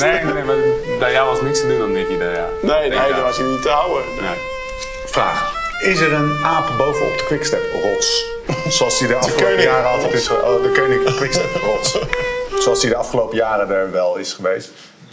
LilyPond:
\new Staff \with { instrumentName = "viola" } { \time 4/4 \tempo 4 = 149 fis'8 g'8 a'4 b'8 a'4.~ | a'2.~ a'16 d''8.~ | d''4~ d''16 c''2~ c''8.~ | c''8. d''4 e''8 f''8 dis''8 d''8.~ |
d''4~ d''16 c''4 ais'4.~ ais'16~ | ais'4 c''2 ais'4~ | ais'8 c''8 ais'8 gis'8 g'2 | c''2 b'4 g'4 | }